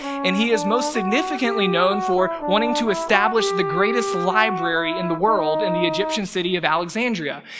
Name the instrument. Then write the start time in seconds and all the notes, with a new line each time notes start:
trombone
0.00 C#4
0.48 D4
0.94 F#4
1.42 G4
1.89 F#4
2.16 E4
2.40 D4
2.84 E4
3.11 F#4
3.36 G4
4.29 F#4
4.72 E4
5.26 D#4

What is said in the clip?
and he is most significantly known for wanting to establish the greatest library in the world in the Egyptian city of Alexandria.